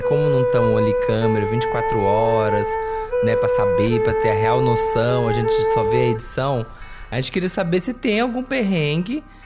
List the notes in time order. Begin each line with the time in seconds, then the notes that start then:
0.00 B4
1.20 A4
3.10 B4
3.89 A4
5.05 G#4
5.43 A4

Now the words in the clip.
Como não estão ali câmera 24 horas, né, pra saber, pra ter a real noção, a gente só vê a edição. A gente queria saber se tem algum perrengue